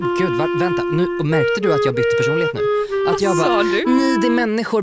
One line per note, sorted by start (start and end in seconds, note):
0.00 1.27 F4
1.28 1.60 A#4
1.60 1.92 G#4
1.93 2.54 A#4
2.54 2.86 G#4
2.88 3.20 G4
3.21 3.81 F4
3.81 4.45 E4